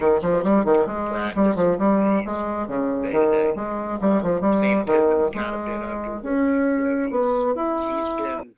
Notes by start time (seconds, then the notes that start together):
0.00 D#3
0.22 F3
0.43 G3
0.64 D#3
0.86 G#3
1.35 G3
1.55 F3
1.78 G3
2.25 G#3
2.67 C#3
3.11 D#3
3.55 G#3
4.00 G3
4.22 F3
4.40 G3
4.86 D#3
5.34 G#3
6.22 C#4
7.10 B3
7.55 E4